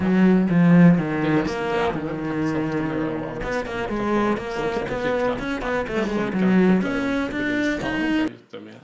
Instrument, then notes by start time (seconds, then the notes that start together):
cello
0.00 F#3
0.49 F3
0.98 D#3
1.45 A#3
1.94 D#3
3.43 B3
3.65 A#3
3.88 G#3
4.37 A#3
4.88 B3
5.39 C#4
5.61 B3
5.87 A3
6.07 G#3
6.33 F#3
6.81 C#4
7.31 D4
7.81 D#4